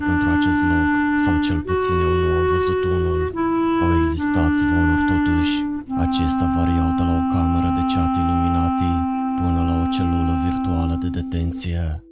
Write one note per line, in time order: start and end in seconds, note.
0.00 1.64 D4
1.64 3.31 F#4
3.33 4.15 E4
4.15 5.82 D4
5.86 11.64 C4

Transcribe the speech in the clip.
pentru acest loc, sau cel puțin eu nu am văzut unul. Au existat zvonuri totuși. Acestea variau de la o cameră de chat Illuminati până la o celulă virtuală de detenție